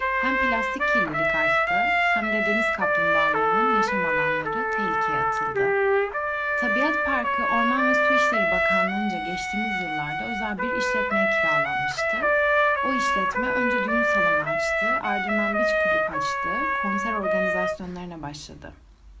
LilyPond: \new Staff \with { instrumentName = "trumpet" } { \time 4/4 \tempo 4 = 108 c''4. d''8 e''4 f''4 | e''4 d''4 a'4 b'4 | a'2 g'4 d''4~ | d''4 cis''4 d''4 e''4 |
fis''2. b'4 | e''4 fis''8 e''8 d''4 cis''4 | b'4 d''4 e''4 fis''8 e''8 | dis''4 cis''2 dis''4 | }